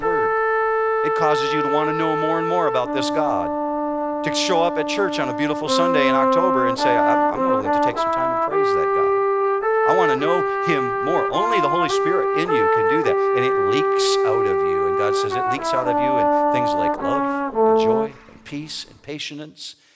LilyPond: \new Staff \with { instrumentName = "trombone" } { \time 4/4 \tempo 4 = 106 a'1~ | a'4 d'2.~ | d'2 c'2 | d'4 c'8 d'8 e'4 g'4~ |
g'4 a'4 g'2 | f'4 g'4 a'4 g'4~ | g'2. fis'8 e'8 | d'2 cis'4 a4 | }